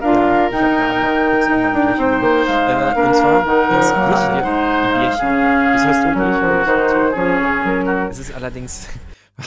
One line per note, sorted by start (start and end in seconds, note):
0.00 0.51 D4
0.00 0.52 F4
0.00 1.97 A#4
0.00 0.50 F5
0.52 1.01 D#4
0.52 2.94 D#4
0.52 2.46 G5
1.01 1.48 D#3
1.48 1.72 D#4
1.73 1.97 D4
1.97 2.20 C4
1.97 2.95 C5
2.20 2.45 A#3
2.46 2.94 G#3
2.46 3.44 F5
2.94 3.44 A#3
2.94 3.43 D4
2.94 4.43 A#4
3.44 3.68 D#3
3.44 3.94 D#4
3.44 4.91 F#5
3.68 3.93 F3
3.94 4.43 F#3
3.94 4.41 A#3
4.41 5.19 G#3
4.41 5.15 D#4
4.41 5.17 C5
4.91 6.14 F5
5.18 6.14 C#3
5.18 6.65 C#4
5.18 6.16 G#4
6.14 6.38 F#3
6.14 7.11 F#4
6.14 6.66 A#4
6.41 6.65 F3
6.65 7.14 D#3
6.65 7.13 D#4
6.65 7.15 C5
7.11 7.40 F3
7.11 8.11 C#4
7.11 7.84 G#4
7.11 7.64 C#5
7.41 7.64 C#3
7.64 8.13 F#3
7.64 8.14 A#4
7.85 8.10 F#4